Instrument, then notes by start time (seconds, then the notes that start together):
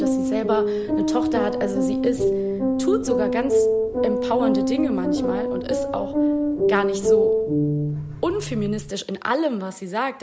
tuba
0.00 C4
0.42 G#3
0.88 D#4
1.33 B3
1.74 C4
2.18 G3
2.59 C4
3.06 B3
3.48 A3
3.94 B3
4.38 C4
5.03 D4
5.16 B3 C4
5.69 C#4
6.12 D4
6.58 G3
7.03 A3
7.47 D3